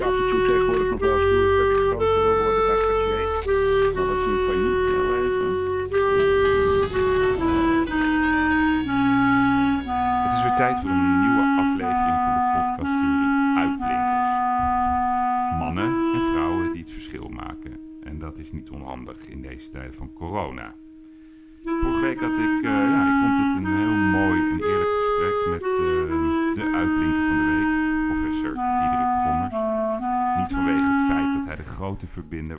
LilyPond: \new Staff \with { instrumentName = "clarinet" } { \time 4/4 \tempo 4 = 61 fis'4 g'4 a'4. g'8 | fis'2 g'4 fis'8 e'8 | dis'4 cis'4 b4 cis'4 | b4 cis'4 b2 |
e'4 dis'2.~ | dis'2 e'8 dis'8 cis'4 | dis'4 gis'4 fis'8 e'8 dis'4~ | dis'4 b4 a8 b8 cis'4 | }